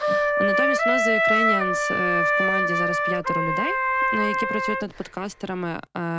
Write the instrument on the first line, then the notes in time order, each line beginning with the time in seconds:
trumpet
0.00 D5
0.78 E5
1.59 D5
3.25 C5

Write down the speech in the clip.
Натомість у нас The Ukrainians е, в команді зараз п'ятеро людей, е, які працюють над подкастерами. Е,